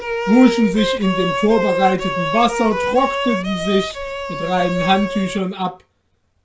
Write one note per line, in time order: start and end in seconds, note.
0.00 0.74 A#4
0.75 1.00 C5
1.01 1.48 C#5
1.48 1.97 C5
1.99 2.47 C#5
2.47 2.71 A#4
2.71 2.95 B4
2.95 3.43 C#5
3.43 3.93 D#5
3.93 5.40 C#5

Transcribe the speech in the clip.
wuschen sich in dem vorbereiteten Wasser, trockneten sich mit reinen Handtüchern ab